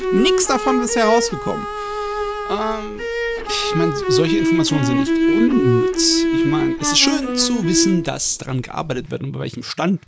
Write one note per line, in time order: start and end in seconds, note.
0.00 0.42 F#4
0.46 0.88 G#4
0.88 1.30 A#4
1.30 2.98 G#4
2.98 3.41 A#4
3.45 4.02 G#4
4.02 4.23 F#4
4.25 4.67 E4
4.68 5.06 C#4
5.06 5.48 E4
5.51 5.93 F#4
5.94 6.79 E4
6.79 6.99 D4
6.99 7.20 C#4
7.23 7.62 B3
7.62 8.05 E4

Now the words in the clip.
Nichts davon ist herausgekommen. Ähm, ich meine, solche Informationen sind nicht unnütz. Ich meine, es ist schön zu wissen, dass daran gearbeitet wird und bei welchem Stand